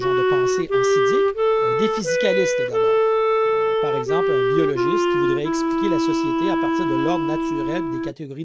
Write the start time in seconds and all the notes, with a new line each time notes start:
0.00 F#4
0.69 G4
1.34 A4
2.04 B4
2.71 A4
4.06 G4
4.73 F4
5.41 E4